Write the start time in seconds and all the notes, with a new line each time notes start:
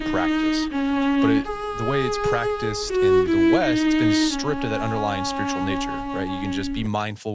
0.00 D#4
0.71 C#4
1.44 G#4
2.89 F#4
3.27 E4
3.60 D#4
4.30 C#4